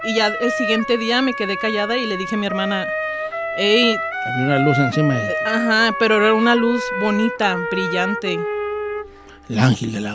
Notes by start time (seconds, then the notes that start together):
0.00 E5
0.41 D#5
0.79 C#5
2.48 D#5
3.31 E5
4.11 F#5
4.50 F5
4.91 D#5
5.78 C#5
6.55 B4
7.40 A#4
8.25 G#4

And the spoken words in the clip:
Y ya el siguiente día me quedé callada y le dije a mi hermana, hey, Había una luz encima de ajá, pero era una luz bonita, brillante. el ángel de la